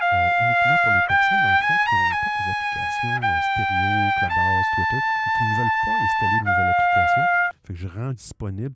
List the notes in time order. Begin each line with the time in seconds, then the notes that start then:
0.00 F5
1.08 G5
1.61 G#5
1.86 A#5
2.11 G#5
3.21 G5
4.29 A5
6.45 F5